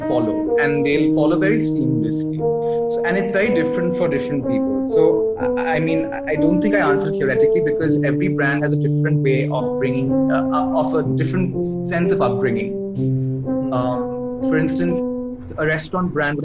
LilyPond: \new Staff \with { instrumentName = "tuba" } { \time 4/4 \tempo 4 = 125 dis'4 ais4 dis2~ | dis4 ais2~ ais16 b8.~ | b4~ b16 c'4 a4 b8.~ | b16 cis'4 d'4 g4 a8.~ |
a16 d2.~ d8. | b4 c'2 c4 | f4 g2 c4 | c'4 b4 c'4 b4 | }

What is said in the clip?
follow, and they'll follow very seamlessly. So, and it's very different for different people. So, I mean, I don't think I answered theoretically because every brand has a different way of bringing, uh, of a different sense of upbringing. Hmm. Um, for instance, a restaurant brand would